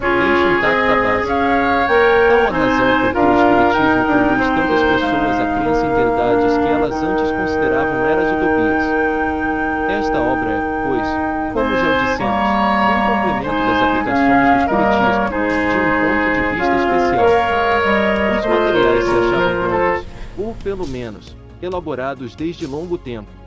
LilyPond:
<<
  \new Staff \with { instrumentName = "flute" } { \time 4/4 \tempo 4 = 96 cis''4 dis''4 f''4 g''4 | gis''4 f''4 g''2 | f''2. g''4~ | g''1~ |
g''2~ g''8 gis''4 ais''8~ | ais''4. gis''4 f''4 dis''8 | cis''8 c''2 f''4.~ | f''8 dis''4. cis''4 c''4 | }
  \new Staff \with { instrumentName = "oboe" } { \time 4/4 gis'2 cis''2 | c''4 ais'2 c''4~ | c''4 ais'2.~ | ais'1~ |
ais'2~ ais'8 c''4 cis''8~ | cis''4. c''4 gis'4 ais'8~ | ais'8 gis'2. cis''8~ | cis''4. c''4 ais'4 a'8 | }
  \new Staff \with { instrumentName = "clarinet" } { \time 4/4 f'4 gis'2 ais'4 | dis'4 f'4 dis'2~ | dis'2 d'4 dis'4~ | dis'1~ |
dis'2.~ dis'8 ais8~ | ais4. dis'4 cis'4 ais8~ | ais8 dis'2 f'4 ais'8~ | ais'4. f'2~ f'8 | }
  \new Staff \with { instrumentName = "bassoon" } { \time 4/4 cis'4 c'4 cis'4 ais4 | c'4 d'4 dis'8 d'8 c'8 ais8 | gis4 ais2 dis4~ | dis1~ |
dis4. dis'4 c'4 g8~ | g4. gis4 cis'4 g8~ | g8 gis2 cis'8 c'8 ais8 | gis8 g4 a8 ais8 ais,8 f4 | }
>>